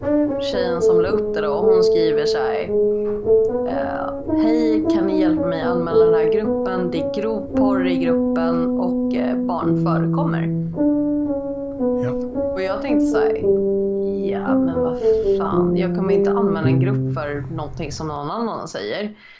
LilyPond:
\new Staff \with { instrumentName = "tuba" } { \time 4/4 \tempo 4 = 112 d'8 cis'8 b8 a8 gis4 a4~ | a4 gis4 a8 b8 cis'4 | dis'4 e'8 dis'8 cis'8 b8 a4 | b4 cis'4 c'4 b4~ |
b2 e2 | d'4 cis'4 b4 cis'4 | d'8 a8 g2 c'8 b8 | a8 g8 f4 g4 c4 | }